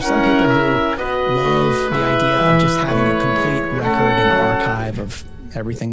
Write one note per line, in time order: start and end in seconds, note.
0.00 0.96 C#4
0.00 0.97 E4
0.00 0.98 A#4
0.00 0.48 F#5
0.48 0.96 E5
0.96 1.44 B3
0.96 1.93 F#4
0.96 3.83 B4
0.96 1.91 D#5
1.44 1.91 A3
1.91 2.39 G#3
1.91 3.81 E4
1.91 2.86 E5
2.39 2.87 E3
2.86 3.34 A3
2.86 3.81 C#5
3.34 3.80 G#3
3.80 4.27 A3
3.80 4.77 C#4
3.80 4.78 A4
3.80 4.79 F#5
4.29 4.76 F#3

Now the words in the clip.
some people who love the idea of just having a complete record and archive of everything